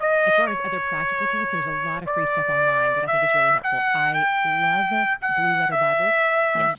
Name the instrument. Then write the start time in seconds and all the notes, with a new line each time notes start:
trumpet
0.00 D#5
0.46 C#5
2.06 D5
3.07 E5
3.63 F#5
4.13 G5
5.21 F#5
5.71 E5